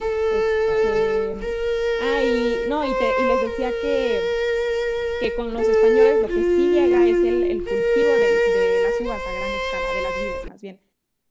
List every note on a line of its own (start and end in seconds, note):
0.00 1.40 A4
1.41 2.81 A#4
2.82 3.46 C5
3.46 5.55 A#4
5.58 6.27 A4
6.29 7.66 F4
7.66 9.04 A#4
9.04 10.44 C5